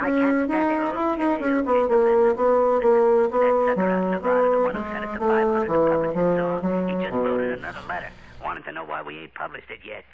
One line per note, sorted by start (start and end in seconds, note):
0.00 0.47 C#4
0.47 0.94 D#4
0.94 1.17 E4
1.17 1.39 D#4
1.39 1.63 C#4
1.65 1.88 B3
1.88 2.35 A#3
2.35 2.81 B3
2.81 3.29 A#3
3.30 3.75 B3
3.75 4.21 F#3
4.21 4.68 B3
4.73 5.18 G#3
5.18 5.65 A3
5.66 6.14 E3
6.14 6.61 F3
6.61 7.08 F#3
7.09 7.56 B2